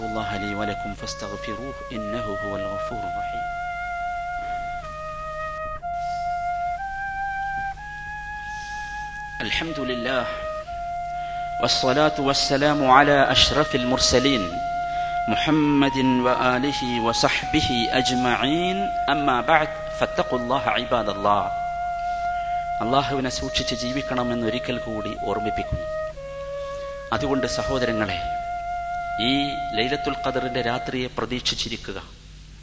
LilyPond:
\new Staff \with { instrumentName = "flute" } { \time 4/4 \tempo 4 = 62 f''4 cis''4 dis''4 f''4~ | f''4 dis''4 f''4 g''4 | gis''2 dis''4 f''4~ | f''4 dis''2 f''4 |
ais''4 gis''4 fis''4 f''4 | dis''2 f''2 | dis''2 f''8 dis''8 cis''4 | dis''4 f''2. | }